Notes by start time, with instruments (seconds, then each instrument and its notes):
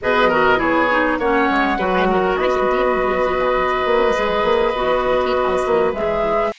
0.01 bassoon B2, clarinet G#4, oboe B4, flute D#5
0.29 clarinet F#4, oboe A#4
0.56 bassoon B3, clarinet E4, oboe G#4, flute C#5
0.90 clarinet D#4
1.18 bassoon A#3, clarinet C#4, oboe C#5, flute F#5
1.50 bassoon G#3
1.78 bassoon F#3, clarinet F#4, oboe B4
2.10 oboe A#4
2.36 bassoon B3, oboe B4, flute D#5
3.85 bassoon A#3
4.15 bassoon G#3, clarinet G#4
4.43 bassoon A#3
4.73 bassoon B3, clarinet F#4
5.66 bassoon A#3
5.92 bassoon G#3, clarinet G#4, flute E5